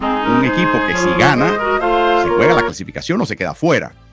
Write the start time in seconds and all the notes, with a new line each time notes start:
0.00 G#3 C4 D#4 G#4
0.22 C#4 A#4
0.43 D#4 G#4 C5
0.90 F3 F4 C#5
1.33 G#3 G#4 C5 D#5
1.59 F#4 A#4
1.79 A3 F4 C5 F5
2.24 A#3 A#4 C#5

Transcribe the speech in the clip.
un equipo que si gana, se juega la clasificación o se queda fuera.